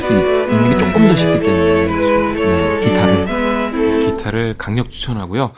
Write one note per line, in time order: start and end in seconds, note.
0.00 0.24 B3
0.00 0.46 F#4
0.00 0.93 B4
0.00 0.47 D5
0.26 0.48 A3
0.46 0.68 G#3
0.46 0.92 B3
0.46 1.17 E5
0.68 0.91 F#3
0.93 1.40 E3
0.93 2.83 E4
0.93 1.16 A4
1.17 1.40 G#4
1.17 1.40 D5
1.40 1.88 A3
1.40 1.86 A4
1.40 1.88 C#5
1.86 2.34 G#3
1.86 2.32 B4
1.86 2.35 B4
2.34 2.58 A3
2.34 3.28 A4
2.34 2.81 C#5
2.60 2.81 G#3
2.81 3.27 F#3
2.81 3.01 D4
2.81 3.26 D5
3.01 3.24 C#4
3.26 3.74 G#3
3.26 3.71 B3
3.26 3.71 B4
3.26 3.72 E5
3.71 4.20 A3
3.71 4.18 C4
3.71 4.18 E4
3.71 4.23 A4